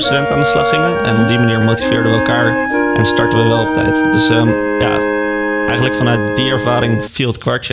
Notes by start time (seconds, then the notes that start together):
0.00 A#3 A#4 C#5 F5
0.94 G5
1.79 C4 D#4 C5 G#5
2.69 D4 F4 A#4
3.53 D#4 G5
4.44 G#3 C5 G#5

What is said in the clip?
studenten aan de slag gingen. En op die manier motiveerden we elkaar en startten we wel op tijd. Dus ehm, ja, eigenlijk vanuit die ervaring viel het kwartje.